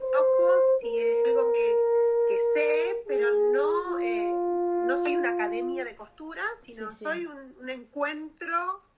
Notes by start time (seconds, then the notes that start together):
0.00 C5
0.82 A#4
3.06 G#4
3.85 F4